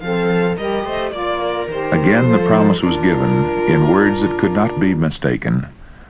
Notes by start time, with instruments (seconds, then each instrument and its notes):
0.00 cello F3, saxophone C4, viola A4, violin F5
0.57 cello G3, saxophone G4, viola A#4, violin D#5
0.84 cello A3, viola C5
1.11 cello A#3, saxophone F4, violin D5, viola D5
1.41 viola A#4
1.68 cello D#3, saxophone G4, violin C5
2.21 cello F3, saxophone F4, viola A4
2.48 saxophone D#4
2.78 cello A#2, saxophone D4, viola F4, violin A#4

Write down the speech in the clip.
Again the promise was given, in words that could not be mistaken.